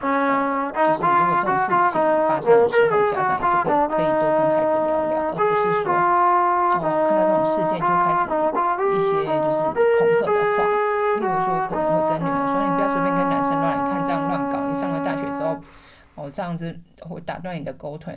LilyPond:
\new Staff \with { instrumentName = "trombone" } { \time 4/4 \tempo 4 = 123 cis'4. dis'8 f'4 fis'8 f'8 | dis'4 ais8 ais'8 gis'8 fis'8 f'8 d'8 | dis'2. gis'4 | f'2 dis'2 |
f'4 dis'8 f'8 g'4 dis'4 | ais'4 gis'2 fis'4 | dis'4 cis'2.~ | cis'1 | }